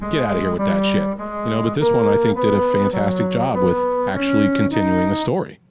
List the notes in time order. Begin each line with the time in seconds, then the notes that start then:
0.01 G#3
0.57 G3
1.17 G#3
1.79 A#3
2.34 B3
2.92 F#3
3.53 B3
4.13 C#4
4.70 D#4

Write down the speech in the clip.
Get out of here with that shit. You know, but this one I think did a fantastic job with actually continuing the story.